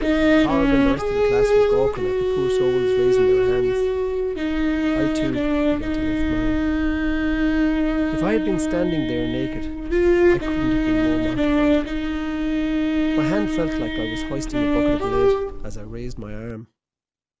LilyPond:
\new Staff \with { instrumentName = "viola" } { \time 4/4 \tempo 4 = 124 dis'4 cis'4 gis'2 | fis'1~ | fis'4 dis'2 d'4 | dis'1~ |
dis'1~ | dis'8 f'4 dis'2 d'8~ | d'8 dis'2.~ dis'8~ | dis'2 d'4 g'4 | }